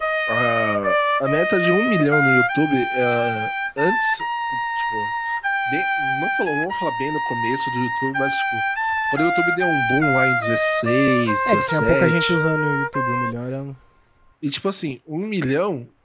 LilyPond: \new Staff \with { instrumentName = "trumpet" } { \time 4/4 \tempo 4 = 144 dis''2 d''4 dis''4~ | dis''4 f''4 g''2~ | g''4 a''4 ais''2~ | ais''4 g''2~ g''8 gis''8 |
ais''2.~ ais''8 g''8~ | g''4 a''4 f''4 g''4 | f''4 dis''4 d''4 c''4 | ais'2. c''4 | }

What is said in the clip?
a, a meta de um milhão no YouTube, é, antes, tipo, bem, não falou, vamos falar bem no começo do YouTube, mas, tipo, quando o YouTube deu um boom lá em 16, É, que tinha 17, pouca gente usando o YouTube. Um milhão era... e, tipo assim, um milhão